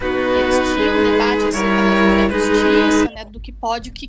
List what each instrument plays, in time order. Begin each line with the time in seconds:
0.00 cello B3 D#4, violin F#4, oboe B4
0.76 cello G#3, violin G#4
1.52 cello G3 E4, violin A#4, oboe C#5
2.29 cello G#3 D#4, violin G#4, oboe B4